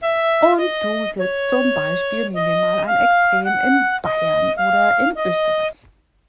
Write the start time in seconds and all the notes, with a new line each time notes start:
0.01 E5
0.57 D#5
1.18 C#5
2.33 D#5
2.86 F5
3.43 F#5
4.03 D#5
4.56 F5
5.14 D#5